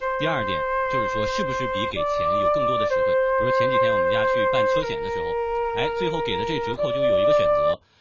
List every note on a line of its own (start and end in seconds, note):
0.00 1.94 C5
1.95 2.89 D5
2.89 4.82 C5
4.82 6.76 A#4
6.77 7.74 D5